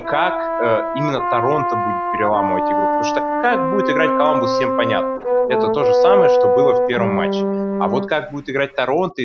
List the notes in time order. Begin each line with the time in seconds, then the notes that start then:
0.00 E4
1.16 F4
2.33 D4
3.47 C4
5.21 B3
5.48 A3
5.76 B3
6.95 G3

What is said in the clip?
как э, именно Торонто будет переламывать игру. Потому что как будет играть Коламбус, всем понятно. это то же самое, что было в первом матче. А вот как будет играть Торонто,